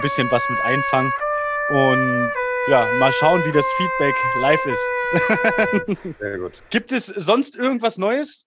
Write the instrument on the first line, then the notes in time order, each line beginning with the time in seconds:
trumpet
0.00 C#5
1.20 D5
2.35 B4
3.53 C5
4.68 B4